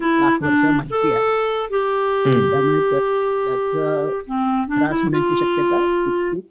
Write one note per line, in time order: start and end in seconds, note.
0.00 0.40 E4
0.40 0.82 D4
0.90 1.70 A4
1.70 4.25 G4
4.26 4.67 C4
4.67 4.88 D4
4.89 5.10 E4
5.10 6.36 F4